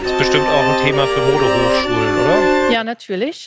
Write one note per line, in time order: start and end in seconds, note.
0.00 0.92 C4
0.00 0.45 F#4
0.00 0.93 D#5
0.00 0.91 A5
0.45 1.81 G4
0.91 1.38 A#3
0.91 2.29 D5
0.91 1.82 A#5
1.40 1.84 C4
1.82 2.75 D4
1.82 2.73 F#4
1.82 2.74 A5
2.29 2.75 C5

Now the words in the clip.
Das ist bestimmt auch ein Thema für Modehochschulen, oder? Ja, natürlich.